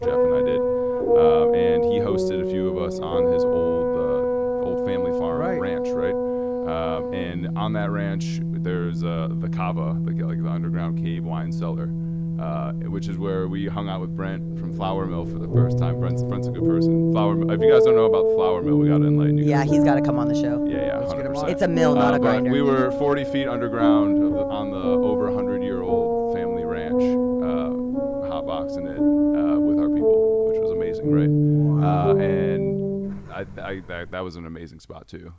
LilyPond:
\new Staff \with { instrumentName = "tuba" } { \time 4/4 \tempo 4 = 58 b4 ais4 fis4 b4~ | b2. e4~ | e1~ | e2. b,4 |
e4 a4 d4 d'4 | cis'4 b4 cis'4 d'8 cis'8 | b4 ais4 b4 cis'4 | d'4 a4 d4 g4 | }